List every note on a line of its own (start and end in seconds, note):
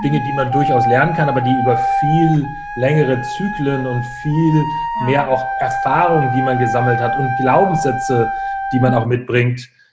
0.00 0.48 G#5
0.49 0.95 G5
0.95 1.42 G#5
1.42 2.37 G5
2.41 4.30 G#5
4.30 5.25 A#5
5.25 9.05 G5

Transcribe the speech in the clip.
Dinge, die man durchaus lernen kann, aber die über viel längere Zyklen und viel ja. mehr auch Erfahrung, die man gesammelt hat und Glaubenssätze, die man auch mitbringt,